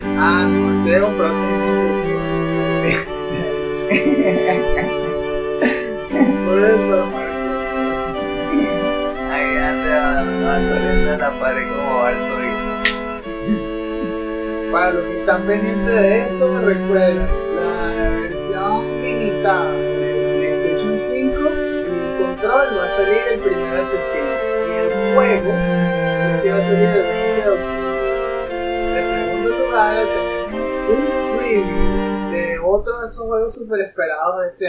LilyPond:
<<
  \new Staff \with { instrumentName = "violin" } { \time 4/4 \tempo 4 = 59 g'4 b'4 cis''4 d''4~ | d''2 b'4 e''4 | d''4 e''4 fis''4 e''4~ | e''4 cis''2.~ |
cis''2 d''2~ | d''2 g''4 e''4~ | e''8 f''8 g''4 f''4 e''4 | f''4 d''4 c''4 ais'4 | }
  \new Staff \with { instrumentName = "violin" } { \time 4/4 d'4 g'2 a'4~ | a'2 g'2~ | g'2 a'4 b'4~ | b'4 a'2.~ |
a'1~ | a'2 d''4 c''4~ | c''1~ | c''4 ais'4 g'2 | }
  \new Staff \with { instrumentName = "viola" } { \time 4/4 b4 d'4 e'4 fis'4~ | fis'2 d'4 c'4 | d'4 c'2 b4~ | b4 e'2. |
fis'4 g'8 e'8 fis'2~ | fis'2 g'2 | a'4 ais'4. a'8 g'4 | f'2 dis'4 d'4 | }
  \new Staff \with { instrumentName = "cello" } { \time 4/4 g,4 g4 e4 d4~ | d2 g4 c'4 | b4 c'4 fis4 gis4~ | gis4 a2 g4 |
fis4 a4 d2~ | d4 d'8 c'8 ais4 c'8 ais8 | a8 g8 f8 e8 f8 a8 c'8 ais8 | a4 ais4 c'4 g4 | }
>>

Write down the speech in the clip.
Ah, no, te compraste un nuevo control. Sí. Puedes armar el control. Ahí anda, anda corriendo a la pared como Bartoy. Para los que están pendientes de esto, recuerden la versión limitada del PlayStation 5 y el control va a salir el 1 de septiembre. Y el juego, ese sí va a salir el 20 de octubre. De segundo lugar, tenemos un preview de otro de esos juegos super esperados de este